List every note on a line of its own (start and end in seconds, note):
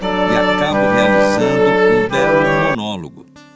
0.00 0.69 F#3
0.00 2.10 D4
0.00 0.72 A4
0.00 0.71 D5
0.69 1.39 G3
0.69 1.40 G4
0.69 1.39 B4
1.39 2.08 F#3
1.39 2.09 A4
2.09 2.75 E3
2.09 2.75 G3
2.09 2.75 G4
2.09 2.44 B4
2.44 2.75 C#5